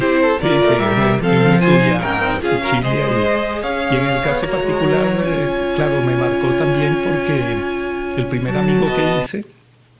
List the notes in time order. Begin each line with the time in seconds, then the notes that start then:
0.00 C4 E4 G4 C5
0.21 A4
0.40 A#3 F4 A#4 D5
0.60 A3
0.78 G3 G4 E5
1.20 F3 C4 A4 F5
1.59 F4 C5 G#5
1.78 D#4
2.00 A#3 C#4 A#4 G5
2.20 C4 D#4
2.40 C#4 F4 G#4 F5
2.61 F#4 A#4
2.82 G#3 G#4 C5 D#5
3.62 C#4 C#5 F5
4.22 B3
4.41 A#3 F#4 A#5
4.62 G#3
4.83 F#3
5.23 C#4 F4 G#5
8.43 F#3 F#4 A5
8.87 B3 D#5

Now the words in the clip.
Sí, sí, es, muy suya Sicilia y, en el caso particular, eh, claro, me marcó también porque el primer amigo que hice